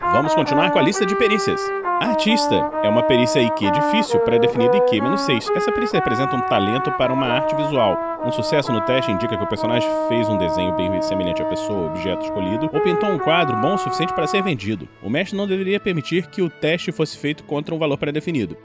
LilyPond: \new Staff \with { instrumentName = "trombone" } { \time 4/4 \tempo 4 = 132 f'8 dis'8 d'4 g'2 | f'8 dis'8 d'4 dis'2 | d'4 ais4 b4 cis'4 | gis'4 fis'2~ fis'8 e'8 |
dis'4 e'4 dis'4 e'4~ | e'4 dis'2.~ | dis'1 | gis'4 fis'2. | }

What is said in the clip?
Vamos continuar com a lista de perícias. Artista é uma perícia IQ difícil, pré-definida IQ-6. Essa perícia representa um talento para uma arte visual. Um sucesso no teste indica que o personagem fez um desenho bem semelhante à pessoa ou objeto escolhido, ou pintou um quadro bom o suficiente para ser vendido. O mestre não deveria permitir que o teste fosse feito contra um valor pré-definido.